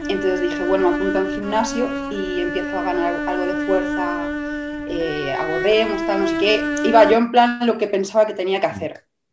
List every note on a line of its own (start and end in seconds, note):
0.00 1.43 D4
1.43 2.14 C#4
2.14 5.00 D4
5.00 5.71 F#4
5.73 6.44 E4
6.44 7.15 D4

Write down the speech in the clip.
Entonces dije, bueno, me apunto en gimnasio y empiezo a ganar algo de fuerza, eh, hago remos, tal, no sé qué. Iba yo en plan lo que pensaba que tenía que hacer.